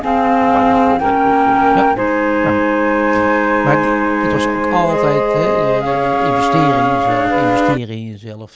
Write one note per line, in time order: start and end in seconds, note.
0.00 0.99 C4
0.00 1.00 C4
0.00 0.97 G#4
0.00 0.99 F5
0.99 1.96 A#3
0.99 1.95 C#4
0.99 1.95 A#4
0.99 1.95 G5
1.95 5.84 G#3
1.95 4.85 D#4
1.95 5.82 C5
1.95 4.85 G#5
4.86 7.76 G#4
4.86 5.81 D#5
5.81 7.05 C#4
5.81 7.28 C#5
5.81 7.74 F5
7.06 7.77 D4
7.29 7.77 B4